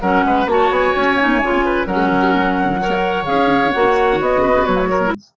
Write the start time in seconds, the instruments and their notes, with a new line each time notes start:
0.00 bassoon F#3, clarinet C#4, oboe A#4, flute F#5
0.24 bassoon G#3, oboe B4
0.46 bassoon A#3, clarinet F#4, flute A5
0.53 oboe C#5
0.70 bassoon B3, flute G#5
0.95 bassoon C#4
1.18 clarinet D#4
1.42 bassoon C#3, clarinet F4
1.65 oboe B4
1.85 bassoon F#3, clarinet C#4, oboe A#4, flute F#5
2.80 clarinet A#4, oboe C#5
3.25 bassoon C#4, clarinet G#4, flute F5
3.71 bassoon A#3, clarinet F#4, flute F#5
4.20 bassoon B3, flute D#5
4.42 oboe B4
4.65 bassoon F#3, flute C#5
4.90 oboe A#4
5.05 clarinet E4